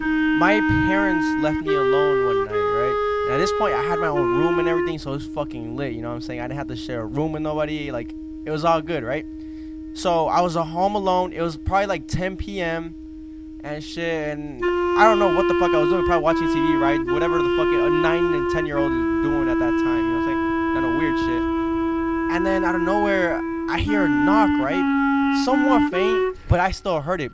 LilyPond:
\new Staff \with { instrumentName = "clarinet" } { \time 4/4 \tempo 4 = 73 dis'2 g'4 gis'4~ | gis'4 f'4 dis'2~ | dis'1~ | dis'1~ |
dis'4.~ dis'16 f'2 e'16~ | e'8. f'2 e'4~ e'16~ | e'1~ | e'4 d'4 cis'4 d'8 fis'8 | }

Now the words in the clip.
my parents left me alone one night, right? And at this point, I had my own room and everything, so it was fucking lit. You know what I'm saying? I didn't have to share a room with nobody. Like, it was all good, right? So I was at home alone. It was probably like 10 p.m. and shit, and I don't know what the fuck I was doing. Probably watching TV, right? Whatever the fucking a nine and ten year old is doing at that time. You know what I'm saying? Not no weird shit. And then out of nowhere, I hear a knock, right? Somewhat faint, but I still heard it.